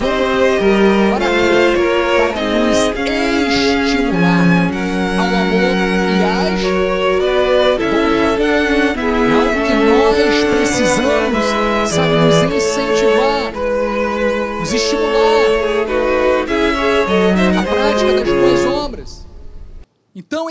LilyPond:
<<
  \new Staff \with { instrumentName = "violin" } { \time 4/4 \tempo 4 = 102 dis''2 f''4 cis''4 | dis''4 f''2 gis''4 | fis''2.~ fis''16 cis''8.~ | cis''16 d''4 e''4 fis''4 e''8.~ |
e''4~ e''16 fis''2 e''8.~ | e''16 d''4 cis''4.~ cis''16 b'4~ | b'4 cis''2 b'4 | e''4 dis''8 e''16 fis''16 dis''4 cis''4 | }
  \new Staff \with { instrumentName = "violin" } { \time 4/4 c''4 ais'4 c''4 ais'4 | gis'1 | ais'1~ | ais'16 b'4 a'2 gis'8.~ |
gis'16 a'2 b'4.~ b'16~ | b'16 gis'4 a'4.~ a'16 b'4~ | b'4 a'4. gis'8 fis'4 | gis'8 cis''4 c''16 ais'16 c''4 gis'4 | }
  \new Staff \with { instrumentName = "viola" } { \time 4/4 g'2 f'2 | dis'4 cis'2.~ | cis'2.~ cis'16 fis'8.~ | fis'4~ fis'16 e'4 d'8 cis'8 b8.~ |
b16 cis'4 d'2 e'8.~ | e'1~ | e'2. dis'4 | e'8 gis'8 a'8 dis'8 gis'8 fis'8 f'4 | }
  \new Staff \with { instrumentName = "cello" } { \time 4/4 c'4 g4 a4 ais4 | c'4 cis'2 f4 | fis1~ | fis16 b4 cis'4 d'4 e'8.~ |
e'16 a4 d'8 cis'8 b8 a8 gis8.~ | gis16 e4 a4.~ a16 gis4~ | gis4 a2. | cis'4 fis4 gis4 cis4 | }
>>